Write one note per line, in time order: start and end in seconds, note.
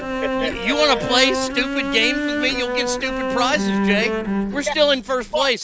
0.00 0.50 C4
0.53 1.01 A#3
1.01 1.50 C4
1.50 1.99 C#4
1.99 2.49 D4
2.51 3.01 B3
3.02 3.52 C4
3.55 4.00 G3
4.00 4.25 A3
4.26 4.51 G3